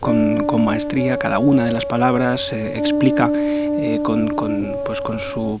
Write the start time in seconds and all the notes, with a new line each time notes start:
0.03 D4
0.95 C#4
2.75 D4
4.61 C#4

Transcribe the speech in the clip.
con, maestría cada una de las palabras, eh, explica eh, con, pues con su